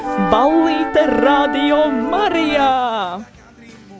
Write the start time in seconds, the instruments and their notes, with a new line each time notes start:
0.00 bassoon B3, clarinet D4, oboe D5, flute G5
0.47 bassoon C#4, clarinet E4, oboe A4
0.90 clarinet D4, bassoon D4, flute F#5
1.81 bassoon A3, flute E5
2.03 oboe B4
2.26 bassoon A2, clarinet C#4, oboe A4
2.48 oboe G4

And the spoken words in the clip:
ballīte radio Marijā.